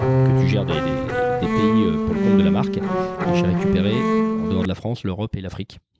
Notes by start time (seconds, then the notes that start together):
0.00 C3
0.73 C4
1.10 B3
1.43 A3
2.13 G3
2.86 F#3
3.24 F3
3.57 G3
3.92 A3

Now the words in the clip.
que tu gères des, pays pour le compte de la marque et j'ai récupéré en dehors de la France l'Europe et l'Afrique